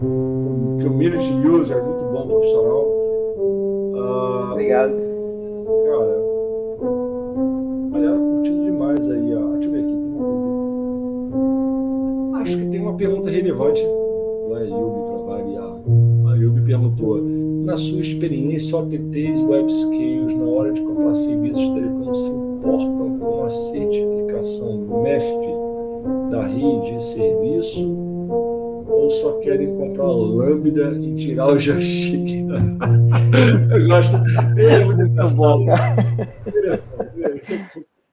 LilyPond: \new Staff \with { instrumentName = "tuba" } { \time 4/4 \tempo 4 = 53 c4 c'8 b8 a4 g4 | gis4 a4 b8 c'8 d'4~ | d'4 b4 c'4 f8 g8 | a4 ais4 ais,4 dis4~ |
dis4 dis'4. d'8 c'8 b8 | c'8 ais8 gis4 ais4 c'8 ais8 | a8 f8 ais8 a8 g8 f8 dis4 | f4 ais,2. | }